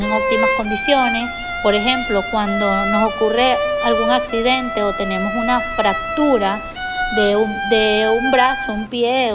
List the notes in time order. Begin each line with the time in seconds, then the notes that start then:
0.01 C5
0.64 G5
1.20 F5
2.45 E5
3.05 D5
4.29 E5
6.75 F#5
7.33 G5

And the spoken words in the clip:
en óptimas condiciones. Por ejemplo, cuando nos ocurre algún accidente o tenemos una fractura de un, de un brazo, un pie,